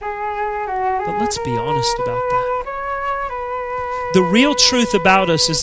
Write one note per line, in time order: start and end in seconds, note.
0.01 0.66 G#4
0.66 0.99 F#4
0.99 1.32 G#4
1.35 1.97 A#4
1.97 2.63 B4
2.65 3.29 C#5
3.29 5.60 B4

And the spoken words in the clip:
But let's be honest about that. The real truth about us is